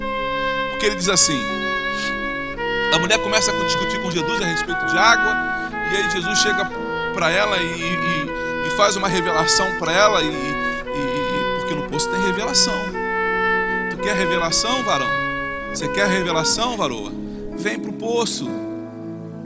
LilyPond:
\new Staff \with { instrumentName = "oboe" } { \time 4/4 \tempo 4 = 116 c''2 cis''2~ | cis''4 ais'4 b'2 | ais'8 gis'8 fis'2 gis'4 | fis'4 ais'4 b'4 cis''4 |
b'4. a'4. b'4 | cis''4 b'2 ais'4 | b'4 a'2 b'4 | cis''2~ cis''8 b'4 ais'8 | }